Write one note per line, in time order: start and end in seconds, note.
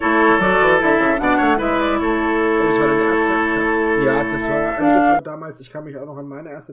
0.00 0.38 A3
0.00 0.40 E4
0.00 1.21 A4
0.00 0.40 C#5
0.38 0.58 F#3
0.38 0.79 F#4
0.38 0.80 D5
0.60 0.80 E3
0.79 0.98 D3
0.79 1.17 E4
0.79 1.19 E5
0.98 1.18 C#3
1.17 1.39 B2
1.17 1.57 D4
1.17 1.37 D5
1.17 1.59 F#5
1.37 1.60 A3
1.37 1.57 C#5
1.57 2.00 G#3
1.57 4.77 E4
1.57 1.98 B4
1.57 1.80 E5
1.80 1.99 D5
1.99 4.77 A3
1.99 5.19 A4
1.99 4.39 C#5
4.41 4.81 E5
4.77 5.17 D4
4.77 5.19 F5